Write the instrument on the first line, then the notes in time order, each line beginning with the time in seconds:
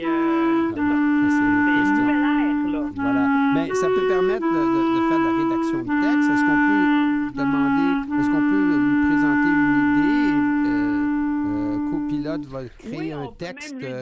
clarinet
0.00 E4
0.73 D4
2.93 C#4
3.66 F#4
4.37 E4
5.84 D4
7.32 C#4
8.07 D4